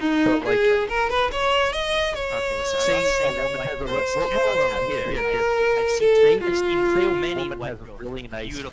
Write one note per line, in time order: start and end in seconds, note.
0.00 0.43 D#4
0.45 0.88 G#4
0.88 1.09 A#4
1.09 1.31 B4
1.32 1.72 C#5
1.72 2.14 D#5
2.14 3.84 C#5
3.86 5.14 C5
5.16 5.99 A#4
5.99 6.40 A4
6.40 7.68 F4